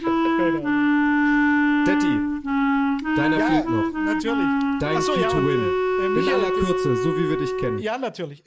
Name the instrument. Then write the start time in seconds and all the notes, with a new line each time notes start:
clarinet
0.00 E4
0.61 D4
2.42 C#4
3.01 D#4
3.62 E4
3.91 D#4
4.23 C#4
4.84 F#4